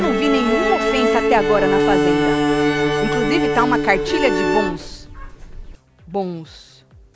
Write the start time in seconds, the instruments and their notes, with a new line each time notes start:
0.00 cello A3, viola C#4, violin A4 E5
1.37 cello D3, viola D4, violin F#5
4.07 cello D4, viola F#4, violin A5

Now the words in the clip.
não vi nenhuma ofensa até agora na Fazenda. Inclusive, tá uma cartilha de bons. Bons.